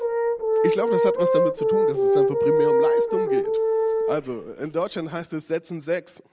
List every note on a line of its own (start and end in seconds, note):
0.00 0.38 A#4
0.39 0.77 A4
0.77 1.15 A#4
1.15 1.53 C5
1.57 1.94 A4
1.94 2.31 G4
2.31 3.08 A#4
3.08 3.26 A4
3.26 3.43 G4
3.43 4.20 A4